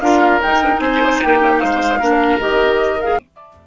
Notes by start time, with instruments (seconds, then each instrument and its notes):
0.00 bassoon D4, clarinet F4, oboe A#4, flute F5
0.42 bassoon D#4, clarinet D#4, flute G5
0.62 clarinet D4
0.74 bassoon C4, clarinet D#4, flute G#5
0.81 oboe C5
1.22 bassoon A#3, oboe G4, flute G5
1.59 bassoon G#3, oboe C5, flute F5
1.99 bassoon A#3, clarinet D4, oboe A#4
2.38 bassoon D#3, clarinet G4, flute D#5
3.00 clarinet G#4, flute F5